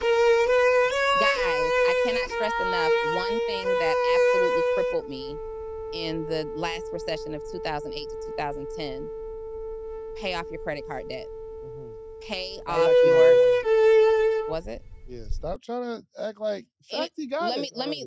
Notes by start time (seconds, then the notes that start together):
0.01 A#4
0.46 B4
0.90 C#5
1.36 B4
2.29 A#4
3.63 B4
5.00 A4
12.75 B4
13.62 A4